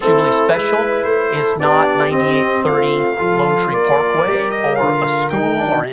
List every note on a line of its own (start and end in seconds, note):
0.00 0.54 A3
0.00 0.53 C4
0.00 0.51 E4
0.00 0.52 A4
0.51 1.03 G#3
0.51 1.60 E4
0.51 1.30 B4
0.51 1.03 B4
1.03 1.57 A3
1.03 1.57 C5
1.34 1.60 A4
1.59 2.11 B3
1.59 2.10 D4
1.59 2.66 G4
1.59 2.11 D5
2.10 3.16 C4
2.10 2.64 C4
2.10 2.64 D#5
2.65 3.18 A3
2.65 3.16 F4
2.65 3.72 F5
3.16 3.73 F3
3.16 4.24 F4
3.16 3.69 A4
3.69 4.26 A#3
3.69 5.81 A#4
3.69 4.50 D5
4.25 4.79 G3
4.25 4.78 G4
4.50 4.75 D#5
4.75 5.30 D3
4.75 5.31 F4
4.75 5.28 F5
5.29 5.83 D#3
5.29 5.57 D#4
5.29 5.82 G5
5.57 5.84 D4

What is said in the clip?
Jubilee special is not 9830 Lone Tree Parkway or a school or an